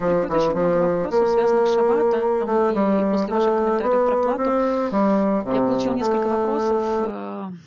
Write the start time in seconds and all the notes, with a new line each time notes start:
0.00 F3
0.28 E3
0.53 F3
1.10 A#3
2.45 A3
2.73 G3
3.29 A3
3.81 B3
4.36 C4
4.91 G3
5.44 C3
5.99 A3